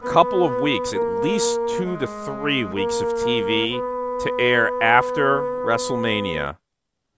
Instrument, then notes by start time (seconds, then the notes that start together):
bassoon
0.01 B3
0.93 A#3
1.84 G#3
2.74 A#3
3.70 B3